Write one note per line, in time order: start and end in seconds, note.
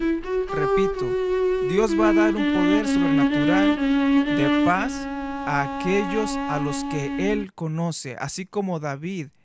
0.00 0.22 E4
0.23 0.47 F#4
0.48 0.93 G4
0.93 1.88 F#4
1.88 2.35 E4
2.36 2.82 D4
2.82 3.30 C#4
3.30 3.77 D4
3.77 4.24 C#4
4.25 4.72 D4
4.75 7.44 C#4